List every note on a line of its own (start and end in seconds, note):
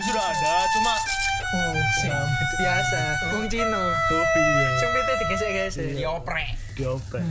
0.00 1.06 A5
1.06 1.41 G5
1.41 1.73 F#5
1.73 2.09 G5
2.10 3.51 F#5
3.57 5.69 E5